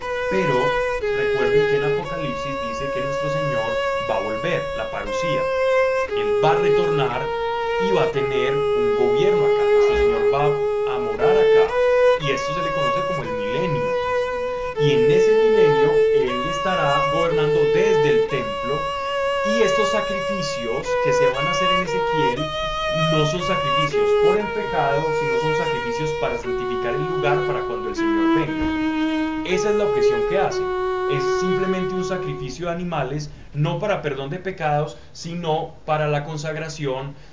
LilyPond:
\new Staff \with { instrumentName = "violin" } { \time 4/4 \tempo 4 = 59 b'4 gis'4 cis''2~ | cis''4 c''4 gis'4 ais'4 | gis'2. a'8 b'8 | cis''4 b'4. a'4. |
cis''4 a'4 cis''2~ | cis''8 b'8 cis''8 ais'8 dis''4 cis''8 gis'8 | ais'2 fis'4. e'8 | dis'4 gis'4 fis'2 | }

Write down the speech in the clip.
pero recuerden que en Apocalipsis dice que nuestro Señor va a volver, la parucía. Él va a retornar y va a tener un gobierno acá. Nuestro Señor va a morar acá. Y esto se le conoce como el milenio. Y en ese milenio Él estará gobernando desde el templo. Y estos sacrificios que se van a hacer en Ezequiel no son sacrificios por el pecado, sino son sacrificios para santificar el lugar para cuando el Señor venga. Esa es la objeción que hace Es simplemente un sacrificio de animales, no para perdón de pecados, sino para la consagración